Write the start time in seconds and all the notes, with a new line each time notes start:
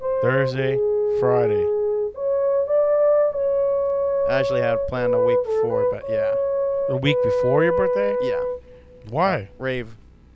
0.00 C5
0.54 G#4
2.14 C#5
2.66 D5
3.33 C#5
4.93 B4
5.45 A4
5.69 B4
6.00 C#5
7.03 B4